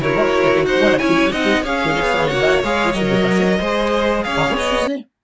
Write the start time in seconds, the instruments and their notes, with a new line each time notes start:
0.00 cello E4, viola F#4, violin A#4 C#5
0.65 cello D#4, violin C5 F#5
0.98 cello C#4, viola E4, violin C#5 G#5
1.31 cello C4, viola D#4, violin D#5 F#5
1.62 cello C#4, viola G#4, violin C#5 F5
2.00 cello B3
2.28 cello A#3, viola F#4, violin F#5
2.63 cello G#3, viola G#4, violin F5
2.93 cello F#3, viola A#4, violin D#5
3.60 cello G#3, viola G#4, violin C5
4.23 cello C#4, violin C#5 F5
4.56 cello B3, violin D#5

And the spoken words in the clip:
de voir jusqu'à quel point la communauté qui connaissant les bases peut se dépasser, a refusé